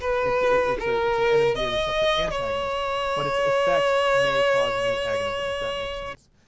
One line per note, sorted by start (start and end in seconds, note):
0.00 0.77 B4
0.79 1.55 A#4
1.55 2.30 D#5
2.30 6.15 C#5